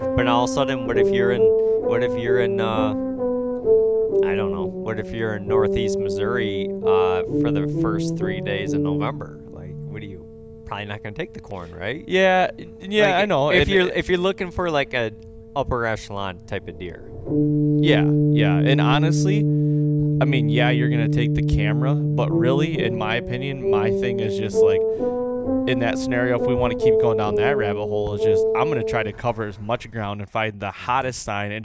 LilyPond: \new Staff \with { instrumentName = "tuba" } { \time 4/4 \tempo 4 = 66 c'4 g8 a8 b8 g8 c'8 b8 | a8 g8 fis4 g4. a8 | d8 e8 fis8 d8 a2~ | a1~ |
a2. d4~ | d1~ | d8 e8 fis4 g4 a8 b8 | c'4 b8 a8 gis4 a4 | }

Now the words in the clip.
But all of a sudden, what if you're in? What if you're in? uh I don't know. What if you're in Northeast Missouri uh for the first three days of November? Like, what do you? Probably not going to take the corn, right? yeah, yeah. Like, I know. If And- you're if you're looking for like a upper echelon type of deer. Yeah, yeah. And honestly, I mean, yeah, you're going to take the camera, but really, in my opinion, my thing is just like in that scenario, if we want to keep going down that rabbit hole, is just I'm going to try to cover as much ground and find the hottest sign and